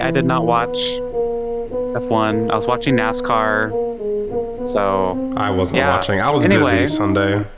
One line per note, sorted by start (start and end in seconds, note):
0.00 0.55 E3
0.56 1.12 B3
1.12 1.69 A#3
1.71 2.28 B3
2.29 2.86 A#3
2.87 3.70 B3
3.70 3.98 A#3
3.98 4.26 G#3
4.31 4.57 A#3
4.57 5.12 B3
5.12 5.69 C4
5.72 6.29 C#4
6.29 6.86 D4
6.89 7.43 D#4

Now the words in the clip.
I did not watch F1. I was watching NASCAR. So I wasn't yeah. watching. I was Anyway. busy Sunday,